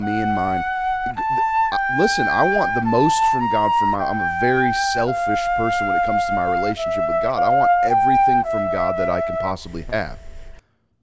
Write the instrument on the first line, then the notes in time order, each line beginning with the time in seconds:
flute
0.00 F#5
1.15 A5
1.71 G5
2.84 A5
3.39 A#5
3.98 G5
5.06 F5
6.76 E5
7.34 F5
7.88 G5
8.43 E5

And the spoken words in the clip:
me and mine. Listen, I want the most from God for my I'm a very selfish person when it comes to my relationship with God. I want everything from God that I can possibly have